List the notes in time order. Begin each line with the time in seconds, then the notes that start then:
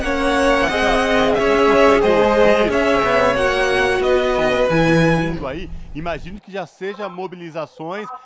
0.00 A#3 C#4 C#5 F#5
0.68 C4 G#4 D#5
1.33 C#4 C#5 E5
2.01 G#3 C5 D#5
2.68 C#4 C#5 E5
3.03 B3
3.34 A#3 F#4 F#5
3.99 B3 B4 D#5
4.69 E3 E4 G#5